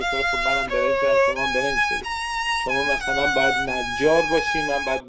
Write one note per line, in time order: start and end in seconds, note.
0.00 0.67 F5
0.69 1.35 C#5
1.35 2.02 G#5
2.03 2.68 A#5
2.68 3.00 G#5
3.00 3.67 F#5
3.67 5.00 G#5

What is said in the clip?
بکنی خب منم برنج دارم شما هم برنج داری. شما مثلا باید نجار باشی من باید